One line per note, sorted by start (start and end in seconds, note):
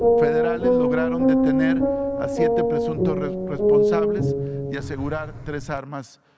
0.00 0.59 A#3
0.62 1.19 B3
1.19 1.78 C4
1.79 2.36 C#4
2.36 2.96 A#3
2.98 3.58 F#3
3.58 4.17 G#3
4.19 4.78 C#3